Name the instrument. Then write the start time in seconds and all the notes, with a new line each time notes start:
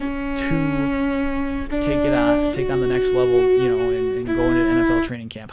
viola
0.00 C#4
1.70 D4
2.54 F#4
4.27 E4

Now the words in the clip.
to take it on take on the next level, you know, and, and go into NFL training camp.